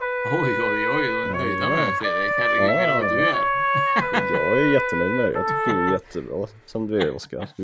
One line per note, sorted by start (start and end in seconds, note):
0.00 1.33 B4
1.33 2.00 C#5
2.02 2.67 D5
2.67 3.00 E5
3.01 3.33 D5
3.33 3.99 C#5
3.99 5.33 B4
5.34 6.01 A4